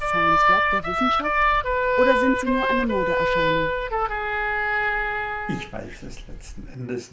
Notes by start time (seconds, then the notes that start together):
0.00 D5
0.83 E5
1.23 D5
1.64 B4
2.45 C5
2.88 B4
3.90 A4
4.09 G#4